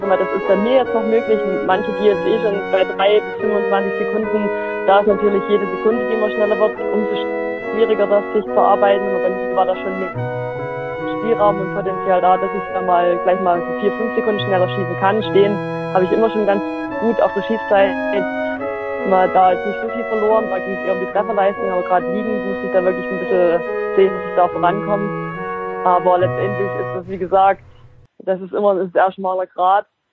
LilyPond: <<
  \new Staff \with { instrumentName = "trumpet" } { \time 4/4 \tempo 4 = 71 cis''4 fis''4 gis''4 fis''8 f''16 fis''16 | dis''4 b'4 cis''4 dis''4 | e''2 dis''4. e''8 | fis''2 cis''2 |
dis''2 gis''2 | a''4 gis''8 fis''8 e''4 fis''8 e''8 | dis''4 cis''4 dis''2~ | dis''4 cis''2 dis''4 | }
  \new Staff \with { instrumentName = "horn" } { \time 4/4 gis'4 cis''4 b'4 ais'4~ | ais'4 gis'4. fis'4. | e'4 fis'2. | b'2 ais'4 cis''4 |
b'1 | cis''4 dis''4 cis''2~ | cis''8 b'8 ais'8 cis''8 b'2~ | b'2 ais'4 b'4 | }
  \new Staff \with { instrumentName = "trombone" } { \time 4/4 e'8 dis'8 cis'2. | ais4 dis'4 cis'4 b8 ais8 | b4 cis'4 b4. cis'8 | dis'8 e'8 fis'2.~ |
fis'2 e'2~ | e'4 dis'4 gis'4 fis'4~ | fis'1 | gis'2 fis'2 | }
  \new Staff \with { instrumentName = "tuba" } { \time 4/4 cis'8 b8 ais8 gis8 fis8 f8 fis4 | g4 gis4 ais4 b4 | gis4 ais4 b2 | b,8 cis8 dis8 e8 fis4 ais4 |
b4 b,4 e4 e'8 dis'8 | cis'4 c'4 cis'8 b8 ais4 | b4 fis8 ais8 b4. ais8 | gis8 fis8 e4 fis4 b,4 | }
>>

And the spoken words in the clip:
Das ist bei mir jetzt noch möglich. Manche, die jetzt eh schon bei drei bis 25 Sekunden, da ist natürlich jede Sekunde, die man schneller wird, umso schwieriger, das sich zu arbeiten. Aber bei mir war da schon mehr Spielraum und Potenzial da, dass ich da mal gleich mal so vier, fünf Sekunden schneller schießen kann. Stehend habe ich immer schon ganz gut auf der Schießzeit mal da jetzt nicht so viel verloren. Da ging es eher um die Trefferleistung, aber gerade liegend musste ich da wirklich ein bisschen sehen, dass ich da vorankomme. Aber letztendlich ist das, wie gesagt, das ist immer ein sehr schmaler Grad.